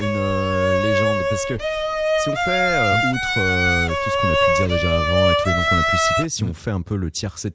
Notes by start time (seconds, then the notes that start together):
0.00 C#5
1.59 D#5
2.35 F5
3.13 F#5
3.88 C#5
4.69 D5
5.45 E5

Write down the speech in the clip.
une euh, légende. Parce que si on fait, euh, outre euh, tout ce qu'on a pu dire déjà avant et tous les noms qu'on a pu citer, si on fait un peu le tiercé de